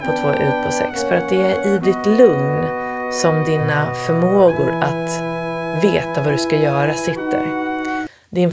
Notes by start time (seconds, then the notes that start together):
0.00 B3 D4 B4 G5
0.90 A#3 C#4 C#5 F#5
1.80 B3 F#4 B4 D#5
3.59 B2
4.47 E3 E4 G#5
6.29 E4
7.15 D#4 F#4 F#5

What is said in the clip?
på två, ut på sex. För att det är i ditt lugn som dina förmågor att veta vad du ska göra sitter. Din